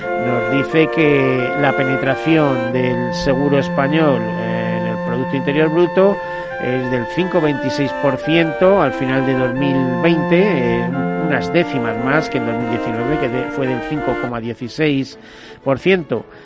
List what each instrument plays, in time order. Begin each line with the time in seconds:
0.00 cello A3, saxophone F4, horn C5, trumpet F5
0.68 cello A#3, horn A#4, trumpet D5
1.38 cello A3, horn C5, trumpet F5
2.04 cello A#3, horn D5, trumpet G5
2.38 cello C4, saxophone E4, horn C5
2.71 cello F3, saxophone F4, trumpet A5
6.15 cello F4
6.49 trumpet G5
6.82 trumpet A5
7.17 cello E4
7.50 cello D4, horn D5
7.85 cello C4
8.19 cello A#3, trumpet G5
8.85 cello C4, saxophone E4, horn C5
9.55 cello F3, saxophone F4, trumpet A5
10.89 saxophone C4, horn A4, trumpet F5
11.58 cello A#3, saxophone D4, horn A#4
11.94 cello A3, saxophone C4
12.29 cello A#3, saxophone D4
12.61 cello C4, saxophone D#4
12.95 cello D4, saxophone F4
13.29 cello A#3, saxophone D4
13.62 saxophone D#4, cello D#4, trumpet G5
13.96 cello D4, saxophone F4, trumpet F5